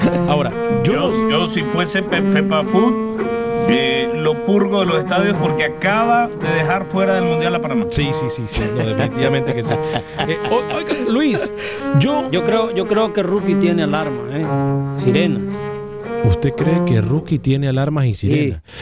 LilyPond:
\new Staff \with { instrumentName = "double bass" } { \time 4/4 \tempo 4 = 112 f4 ais4 a4 gis4 | g4 a4 ais2~ | ais4 fis8 f8 dis4 gis4 | dis4 ais2 dis4 |
gis8 c'8 ais4 dis4 gis4~ | gis2 cis'8 c'8 ais4 | gis4 g4 gis4 cis4 | g4 gis4 ais4 f4 | }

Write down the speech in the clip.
Ahora, yo, Yo, no- yo si fuese Fepa Food, eh, lo purgo de los estadios porque acaba de dejar fuera del Mundial a Panamá. Sí, sí, sí, sí, no, definitivamente que sí. Eh, o- oiga, Luis, yo... Yo creo, yo creo que Rookie tiene alarma, ¿eh? Sirenas. ¿Usted cree que Rookie tiene alarmas y sirenas?